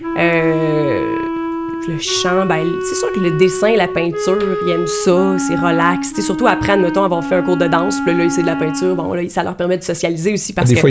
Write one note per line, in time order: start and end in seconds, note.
0.00 2.03 E4
2.04 4.08 F#4
4.10 5.09 G#4
5.09 6.10 C#4
6.10 7.09 D#4
7.09 9.12 C#4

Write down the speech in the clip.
Euh, le chant, ben, c'est sûr que le dessin, la peinture, ils aiment ça, c'est relax. Tu sais, surtout après, admettons, avoir fait un cours de danse, puis là, là, c'est de la peinture, bon, là, ça leur permet de socialiser aussi parce des que fois,